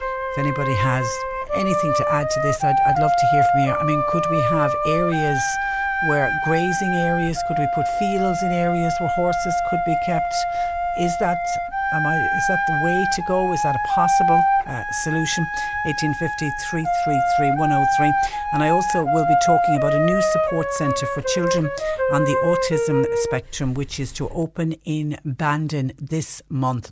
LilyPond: \new Staff \with { instrumentName = "flute" } { \time 4/4 \tempo 4 = 82 c''2 d''4 dis''8 g''8 | f''4 d''2 g''4~ | g''2 f''2~ | f''1 |
g''2 gis''4 g''4 | gis''2. f''4 | g''4 gis''4 f''4 dis''4 | cis''4 c''8 cis''16 dis''16 c''4 ais'4 | }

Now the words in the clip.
If anybody has anything to add to this, I'd, I'd love to hear from you. I mean, could we have areas where grazing areas? Could we put fields in areas where horses could be kept? Is that am I? Is that the way to go? Is that a possible solution. 1850 333 103. And I also will be talking about a new support centre for children on the autism spectrum, which is to open in Bandon this month.